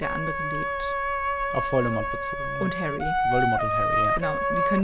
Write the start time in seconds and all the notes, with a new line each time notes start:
0.01 C#5
2.99 F#5
3.58 D#5
4.20 C#5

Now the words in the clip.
der andere lebt. Auf Voldemort bezogen. Ne? Und Harry. Voldemort und Harry, ja. Genau. Die können